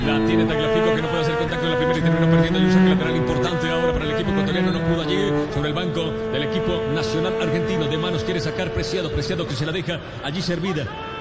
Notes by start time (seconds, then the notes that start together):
0.02 A2
0.50 A3
0.98 A#3
1.49 B3
2.00 E3
2.50 F#3
2.97 B2
3.48 B3
4.03 A3
4.23 G3
4.50 F#3
4.75 E3
5.00 D3
5.48 A3